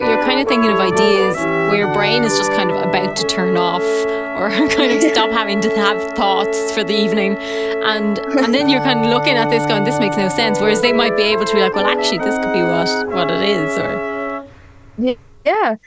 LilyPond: <<
  \new Staff \with { instrumentName = "trumpet" } { \time 4/4 \tempo 4 = 133 b'4 cis''4 d''4 e''4 | fis''4 d''4 e''2~ | e''1~ | e''1~ |
e''2. fis''4~ | fis''1 | e''8 d''8 c''4 d''8 e''8 fis''4~ | fis''4 e''2. | }
  \new Staff \with { instrumentName = "horn" } { \time 4/4 fis'8 gis'8 a'2 g'4 | fis'4 b'2 a'4~ | a'1~ | a'1~ |
a'1~ | a'2. b'4~ | b'4 a'4 gis'4 a'8 gis'8~ | gis'1 | }
  \new Staff \with { instrumentName = "trombone" } { \time 4/4 d'4 e'4 a8 b8 cis'4 | d'2. cis'4~ | cis'1~ | cis'1~ |
cis'2. d'4~ | d'1 | e'2 d'4 dis'4~ | dis'4 cis'2. | }
  \new Staff \with { instrumentName = "tuba" } { \time 4/4 b4 a8 g8 fis4 e4 | d4 g2 a4~ | a1~ | a1~ |
a2. d4~ | d2 d'8 cis'8 b8 a8 | gis4 a4 b4 c'4~ | c'4 cis'2. | }
>>